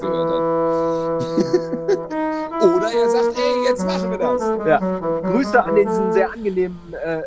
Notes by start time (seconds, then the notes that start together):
0.00 E3
2.09 D#4
2.50 E4
2.91 A#3
3.33 B3
3.77 F#3
4.19 B3
4.38 A3
4.57 G#3
4.79 F#3
5.00 E3
5.22 F#3
5.42 G#3
5.64 E3
5.83 A3